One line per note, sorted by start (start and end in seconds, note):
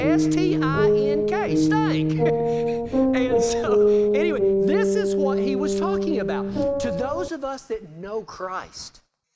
0.00 0.72 D#3
0.75 1.47 G#3
1.47 2.18 D#3
2.18 2.90 A#3
2.92 3.28 C4
3.30 3.65 A#3
3.65 4.37 G#3
4.37 6.54 G3
6.55 7.27 C#4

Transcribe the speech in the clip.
S T I N K. Stink. and so, anyway, this is what he was talking about. To those of us that know Christ,